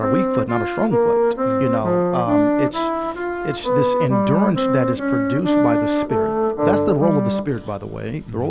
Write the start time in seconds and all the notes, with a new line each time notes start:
0.00 C4
0.48 F4
0.90 A#3
1.36 C4
1.83 F3
2.26 D4
2.73 E4
3.15 F4
3.63 B3
4.08 G3
4.53 C4
4.96 C#4
5.43 D4
6.08 A3
6.56 D3
6.99 G3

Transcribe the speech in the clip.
our weak foot, not a strong foot. You know, um, it's it's this endurance that is produced by the Spirit. That's the role of the Spirit, by the way. The role